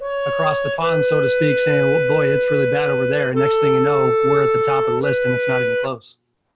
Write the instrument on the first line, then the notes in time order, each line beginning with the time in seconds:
clarinet
0.00 C#5
0.80 B4
3.33 A4
5.02 B4